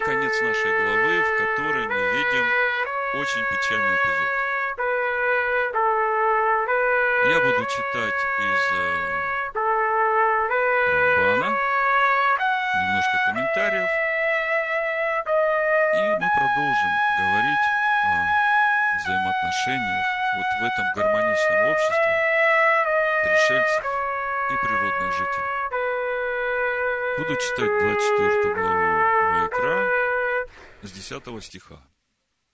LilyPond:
\new Staff \with { instrumentName = "trumpet" } { \time 4/4 \tempo 4 = 63 a'2 b'4 cis''4~ | cis''4 b'4 a'4 b'4 | cis''2 a'4 b'4 | cis''4 fis''4 e''2 |
dis''4 gis''2. | fis''2 dis''4 e''4 | dis''4 cis''2 b'4~ | b'4 gis'4 a'4 b'4 | }